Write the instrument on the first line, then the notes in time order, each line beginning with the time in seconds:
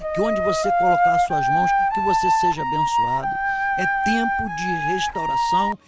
flute
0.00 D#5
0.63 F5
1.29 G5
1.90 A5
2.56 A#5
3.21 G5
4.46 G#5
5.13 A#5